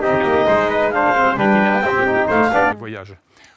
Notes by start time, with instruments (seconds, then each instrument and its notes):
0.00 double bass C4, trombone D#4, trumpet G4, clarinet D#5
0.23 double bass A#3
0.47 double bass G#3, trumpet C5
0.70 trumpet B4
0.90 trombone D4, trumpet C5, clarinet F5
1.16 trombone C4
1.36 double bass G3, trombone D4, trumpet B4, clarinet G5
1.81 double bass C4, trombone C4, trumpet G4
2.05 trombone D#4
2.27 double bass A3, trumpet C5, clarinet F5
2.51 double bass B3, trombone D4, trumpet D5